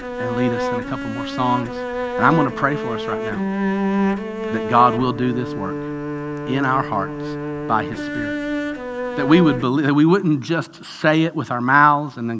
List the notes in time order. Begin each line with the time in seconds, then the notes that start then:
0.00 B3
0.82 C#4
1.66 B3
2.48 A3
3.34 G3
4.17 A3
5.02 D3
7.95 D4
8.75 B3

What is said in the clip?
and lead us in a couple more songs. And I'm going to pray for us right now that God will do this work in our hearts by his spirit. That we would believe that we wouldn't just say it with our mouths and then